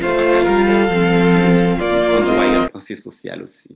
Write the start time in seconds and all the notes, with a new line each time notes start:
0.00 A3 F4 C5 F5
0.43 G3 A#4
0.66 A4
0.88 F3 C4
1.77 A#3 F4 D5
2.24 C4 D#5